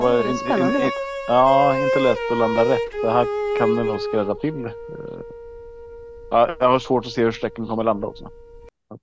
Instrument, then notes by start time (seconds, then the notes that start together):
violin
0.01 C#5
1.45 C5
2.15 A#4
2.91 G#4
4.36 A#4